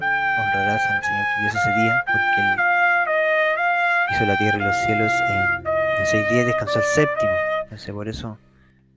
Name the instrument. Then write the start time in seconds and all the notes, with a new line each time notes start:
trumpet
0.00 G5
1.02 G#5
1.54 F5
2.06 G5
2.56 F5
3.06 D#5
3.56 F5
4.07 G5
4.59 F5
5.65 D#5
6.66 D5
7.15 D#5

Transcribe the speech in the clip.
honrarás al Señor tu Dios ese día, porque Él hizo la tierra y los cielos en, seis días y descansó el séptimo. Entonces por eso